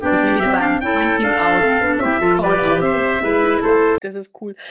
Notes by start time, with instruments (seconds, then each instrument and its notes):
0.00 tuba B3, clarinet D4, oboe G4, trumpet D5
0.39 tuba C4, clarinet C4, trumpet E5
0.60 clarinet D4, trumpet F5
0.80 tuba C#4, clarinet E4, oboe A4, trumpet G5
1.21 clarinet D4, tuba D4, trumpet F5
1.59 tuba A3, clarinet C4
1.80 tuba B3, clarinet D4
1.98 tuba C4, clarinet E4, oboe G4, trumpet E5
2.19 tuba F3, clarinet F4, oboe A4
2.42 clarinet G4, oboe B4, trumpet D5
2.62 tuba E3
2.80 tuba C4, oboe C5, trumpet E5
3.21 tuba G#3, clarinet E4, oboe B4
3.61 tuba A3, oboe A4, trumpet C5